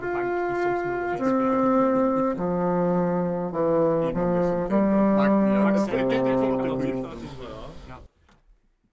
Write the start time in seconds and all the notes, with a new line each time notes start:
0.00 F4
1.18 C4
2.36 F3
3.51 E3
4.14 F3
4.69 G3
5.88 C3